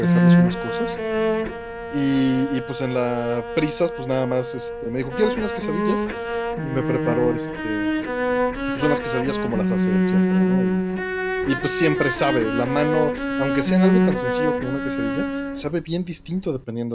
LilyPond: \new Staff \with { instrumentName = "cello" } { \time 4/4 \tempo 4 = 123 f4 ais4 a4 ais4~ | ais1~ | ais2~ ais8 b8 ais8 gis8~ | gis8 ais4 dis2 dis'8~ |
dis'8 b4 cis'8 b8 ais8 gis8 fis8~ | fis2~ fis8 fis'4 f'16 fis'16~ | fis'8 f'8 dis'8 cis'8 b4 cis'4 | fis4 b4 cis'2 | }